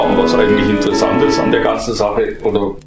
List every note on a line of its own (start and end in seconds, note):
0.00 0.89 E3
0.00 0.47 B3
0.00 0.90 G#4
0.00 0.90 B4
0.47 0.69 C4
0.69 0.88 D4
0.88 1.78 A2
0.88 1.78 C#4
0.88 1.79 E4
0.88 1.79 A4